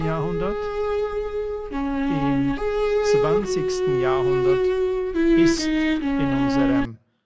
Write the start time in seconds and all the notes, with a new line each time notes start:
0.00 G#4
1.71 C#4
2.57 G#4
3.44 F#4
5.14 E4
5.57 D#4
6.00 C#4